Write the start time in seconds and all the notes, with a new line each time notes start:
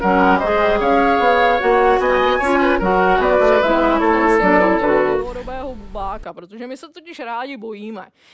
0.00 F#3 C#4 A#4 F#5
0.38 G#3 G#4 C5 D#5
0.79 C#4 C#5 F5
1.19 B3
1.59 A#3 F#4 F#5
1.99 B3 D#5 G#5
2.38 C#4 F4 C#5
2.61 B4
2.78 F#3 F#4 A#4 F#5
3.18 B3 B4 D5
3.39 A3
3.62 G#3 E4 E5
3.98 A3 A4 C#5
4.39 F#3 D4 D5
4.59 E4
4.79 D3 F#4 B4